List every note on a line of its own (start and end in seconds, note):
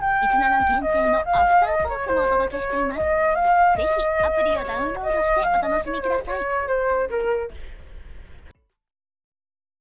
0.00 0.81 G5
0.81 1.23 D#5
1.25 1.66 F5
1.66 1.87 D#5
1.88 2.07 C#5
2.07 2.49 C5
2.51 2.93 C#5
2.95 3.35 D#5
3.35 3.76 F5
3.76 4.56 D#5
4.56 4.98 C#5
5.02 5.43 D#5
5.43 5.62 F5
5.62 5.83 D#5
5.85 6.01 C#5
6.01 6.22 C5
6.27 6.67 C#5
6.67 7.09 C5
7.09 7.51 A#4